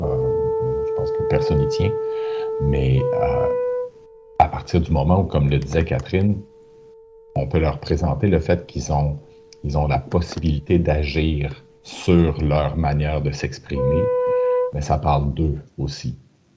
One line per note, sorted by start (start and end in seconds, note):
0.00 2.95 A4
2.95 3.92 B4
3.92 13.73 A4
13.73 14.72 B4